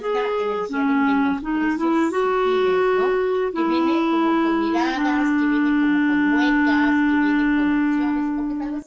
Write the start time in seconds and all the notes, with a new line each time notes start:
0.00 G#4
0.69 C#4
1.41 D#4
1.77 E4
2.11 F#4
3.52 E4
4.94 D4